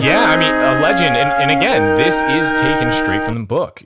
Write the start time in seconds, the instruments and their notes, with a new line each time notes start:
0.00 bassoon C4, clarinet D#4, oboe G#4, flute D#5
0.83 bassoon C#4, clarinet C#4, flute F5
1.64 bassoon D#3, clarinet D#4, oboe A#4, flute G5
2.52 bassoon D#4